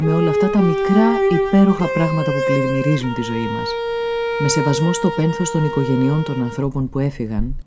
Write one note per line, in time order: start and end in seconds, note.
0.00 0.58 G#4
0.58 1.78 G4
1.79 2.99 C5
3.02 6.62 A#4